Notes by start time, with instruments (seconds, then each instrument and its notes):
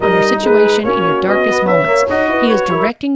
0.00 tuba G3, trombone D#4, horn A#4, trumpet D#5
0.42 tuba G#3, horn G#4, trumpet B4
0.83 tuba A#3, trombone C#4, horn F#4, trumpet C#5
1.26 tuba B3, trumpet D#5
1.47 trombone B3
1.65 tuba C#4, horn C#5, trumpet E5
1.85 trombone A#3
2.09 tuba D#4, trombone F#4, trumpet D#5
2.27 tuba E4, horn B4
2.48 tuba F#4, trumpet C#5
2.69 tuba F#3, trombone E4, horn A#4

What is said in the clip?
on your situation in your darkest moments. He is directing